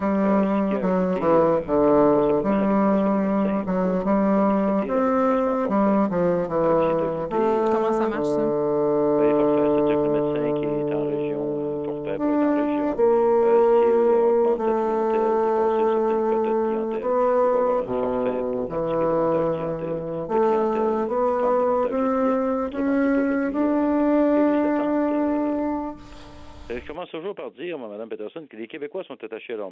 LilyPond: \new Staff \with { instrumentName = "bassoon" } { \time 4/4 \tempo 4 = 74 g4 fis8 e8 d4 g4~ | g8 fis8 g4 c'4 g8 f8 | e4 a4 d2~ | d2. d'4 |
ais2 a2~ | a4 b4 b,4 e4~ | e4 a4 b4 c'4 | cis'4 d'2. | }